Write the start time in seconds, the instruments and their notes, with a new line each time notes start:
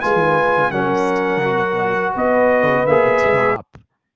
0.00 tuba G#3, trombone F4, horn B4, trumpet G#5
0.71 tuba F#3, trombone C#4, horn A#4, trumpet F#5
1.44 trombone F#4
2.14 tuba B3, horn B4, trumpet D#5
2.86 tuba A#3, trombone G#4, trumpet E5
3.25 tuba G#3